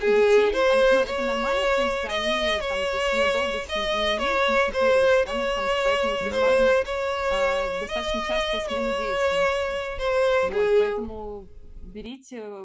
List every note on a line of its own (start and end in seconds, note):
0.00 0.53 G#4
0.53 1.05 C5
1.06 2.08 C#5
2.08 2.60 D#5
2.60 3.66 C#5
3.68 4.18 D#5
4.18 4.71 C#5
4.73 5.25 C5
5.26 6.32 C#5
6.32 6.84 C5
6.85 7.88 C#5
7.88 8.67 D#5
8.67 9.98 C#5
9.98 10.51 C5
10.52 11.05 G#4